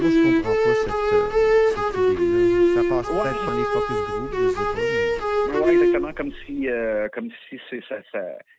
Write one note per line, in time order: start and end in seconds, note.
0.00 0.43 E4
0.44 0.87 A4
0.89 1.30 G#4
1.30 1.74 A4
1.76 1.93 G#4
1.93 2.15 F#4
2.17 3.03 F4
3.03 4.32 G#4
4.32 4.54 F#4
4.55 4.76 G#4
4.76 5.19 A#4
5.19 5.51 G#4
5.53 5.63 F#4
5.63 6.06 F4